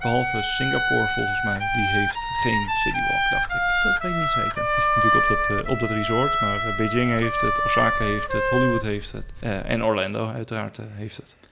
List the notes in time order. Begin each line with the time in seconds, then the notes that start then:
0.00 F#5
1.59 G5
2.14 A#5
2.67 A5
2.93 G5
3.49 F5
4.00 E5
4.55 D5
5.64 E5
7.22 D5
8.28 C5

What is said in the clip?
Behalve Singapore volgens mij. Die heeft geen Citywalk, dacht ik. Dat weet ik niet zeker. Die zit natuurlijk op dat, eh, op dat resort. Maar eh, Beijing heeft het, Osaka heeft het, Hollywood heeft het. eh, en Orlando uiteraard eh, heeft het.